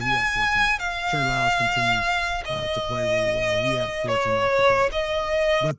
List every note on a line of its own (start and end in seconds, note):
0.00 0.79 G#5
0.79 2.43 F5
2.45 4.07 D#5
4.07 4.89 C#5
4.91 5.71 D#5